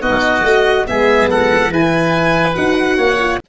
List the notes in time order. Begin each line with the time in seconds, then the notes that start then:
0.00 B3 D#4 F#4 D#5
0.42 A3 F#4
0.86 G#3 B3 G#4 E5
1.30 A4 F#5
1.70 E3 E4 B4 G#5
2.54 D#4 F#4 F#5
2.97 A#3 C#5
3.19 F4